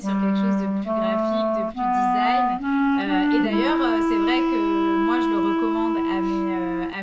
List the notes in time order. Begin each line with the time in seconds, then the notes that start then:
0.00 G3
0.84 A3
1.74 B3
2.59 C#4
3.05 D4
3.49 E4